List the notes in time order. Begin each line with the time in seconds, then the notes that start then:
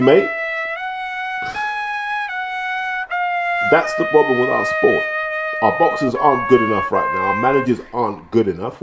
0.00 E5
0.76 F#5
1.53 G#5
2.28 F#5
3.10 F5
3.82 D#5
6.14 C#5
6.93 C5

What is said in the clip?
mate. That's the problem with our sport our boxers aren't good enough right now. Our managers aren't good enough.